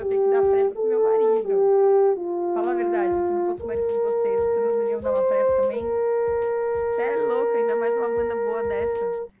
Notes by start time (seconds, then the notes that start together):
0.00 G4
0.75 A4
1.44 G4
2.16 F4
3.60 A#4
5.02 C5
5.72 A#4